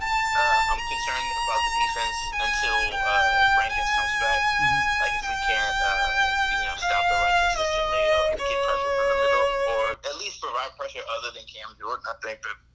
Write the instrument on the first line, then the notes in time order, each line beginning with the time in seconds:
violin
0.00 A5
0.78 A#5
2.32 G#5
2.91 G5
3.69 G#5
5.21 G5
6.81 F5
7.55 D#5
8.38 C#5